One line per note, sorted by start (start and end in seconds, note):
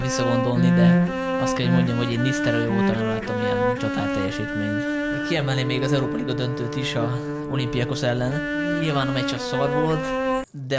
0.00 0.54 C4
0.55 1.07 F3
1.07 1.60 C4
1.62 1.86 F3
1.86 2.13 C#4
2.15 2.67 D4
2.67 2.94 G3
2.95 3.22 A3
3.25 3.76 B3
3.76 4.29 C#4
4.29 5.36 D4
5.37 8.31 D3
8.31 8.84 D4
8.84 9.37 C#4
9.37 9.90 B3
9.91 10.44 C4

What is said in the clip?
visszagondolni, de azt kell, hogy mondjam, hogy én Nisztelrooy óta nem láttam ilyen csatár teljesítményt. Kiemelném még az Európa Liga döntőt is a Olimpiakos ellen. Nyilván a meccs a szar volt, de